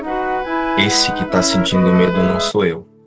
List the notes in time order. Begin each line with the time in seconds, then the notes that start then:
0.00 D#4 F#4 B4 F#5
0.43 E4 G#5
0.84 G#3 F#5
1.07 D#4
1.27 C#4 E4 E5
1.50 A#4
1.68 B3 F#4 B4 D#5
1.90 A3
2.10 G#3 G#4 E5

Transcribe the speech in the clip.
esse que está sentindo medo não sou eu.